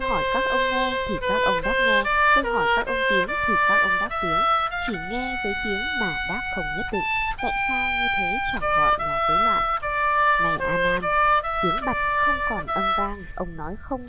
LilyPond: \new Staff \with { instrumentName = "oboe" } { \time 4/4 \tempo 4 = 147 c''2. b'4 | c''4 d''4 ais'4 c''4 | d''2 e''4. f''8 | fis''1~ |
fis''4 a''4 g''2~ | g''4 d''4 e''2 | d''2 c''4 d''4 | e''4 d''2 e''4 | }